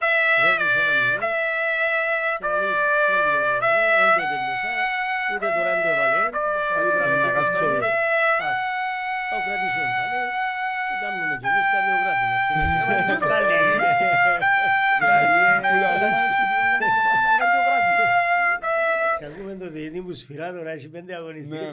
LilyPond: \new Staff \with { instrumentName = "trumpet" } { \time 4/4 \tempo 4 = 100 e''4 d''4 e''2 | d''2 e''4 fis''4~ | fis''4 e''4. d''4.~ | d''4 e''4 fis''2~ |
fis''2. g''4~ | g''2 d''4 f''4 | g''4 f''4 g''2 | a''4 f''2 e''4 | }